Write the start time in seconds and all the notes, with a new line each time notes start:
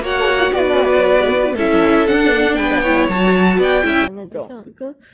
0.00 A#3 F#4 C#5 F#5
0.53 B3 B4 D5
1.55 C#4 E4 A4 E5
2.07 D4 F#5
2.55 B3 B4 G5
2.81 E4 C#5
3.08 F#3 F#4 A5
3.57 B3 D5 G5
3.83 C#4 E4 E5